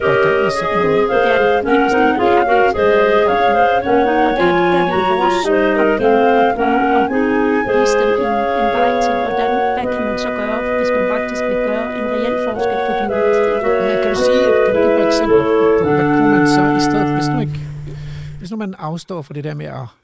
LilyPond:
<<
  \new Staff \with { instrumentName = "flute" } { \time 4/4 \tempo 4 = 110 dis''2 f''4 fis''4 | f''4 dis''4 f''4 fis''4 | gis''4 ais''4 dis''4 f''4 | fis''4 gis''2 f''4~ |
f''4 fis''4 dis''2~ | dis''2. fis''4 | e''2 dis''4 e''4 | cis''4 fis''2. | }
  \new Staff \with { instrumentName = "clarinet" } { \time 4/4 ais'4 gis'4 c''4 ais'4 | gis'8 ais'8 c''4 cis''8 c''8 cis''4~ | cis''2 c''8 ais'8 c''4 | ais'4 gis'4 c''4 cis''4~ |
cis''2 b'2~ | b'2. cis''4 | b'4 cis''4 b'2 | a'1 | }
  \new Staff \with { instrumentName = "clarinet" } { \time 4/4 g'4 gis'2 cis'8 dis'8 | f'8 fis'8 gis'2 cis'8 dis'8 | f'4 fis'8 f'8 dis'4 c'4 | cis'4 dis'4 gis'2~ |
gis'4 fis'2.~ | fis'1 | gis'4 fis'2 e'4~ | e'4 d'2. | }
  \new Staff \with { instrumentName = "tuba" } { \time 4/4 cis'4. c'8 ais8 gis8 ais8 c'8 | cis'4 gis4 cis'4 ais4 | f4 fis4 g4 a4 | ais4 c'4 gis4 cis'4 |
b4 ais4 b2~ | b2. ais4 | gis4 ais4 b8 a8 gis4 | a4 d2. | }
>>